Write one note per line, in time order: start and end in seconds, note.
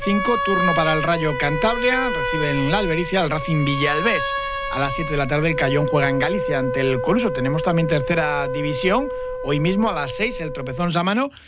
0.00 1.09 C#5
1.10 3.28 B4
3.29 5.45 C#5
5.45 10.89 B4